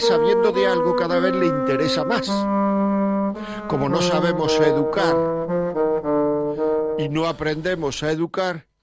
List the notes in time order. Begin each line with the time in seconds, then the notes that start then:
0.00 A#3
0.52 B3
1.07 C4
2.26 G3
3.33 G#3
3.87 F3
4.42 D#3
4.95 E3
5.47 F3
5.73 D#3
6.02 D3
6.55 D#3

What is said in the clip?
sabiendo de algo, cada vez le interesa más. Como no sabemos educar y no aprendemos a educar,